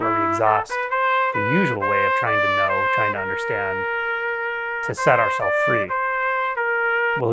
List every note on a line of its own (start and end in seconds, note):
0.00 0.44 E4
0.45 0.67 A4
0.70 0.89 B4
0.89 1.33 C5
1.33 1.78 B4
1.80 2.25 C5
2.25 2.69 D5
2.69 3.14 C5
3.15 4.95 A#4
4.97 5.40 C5
5.40 5.85 D5
5.89 6.56 C5
6.56 7.21 A#4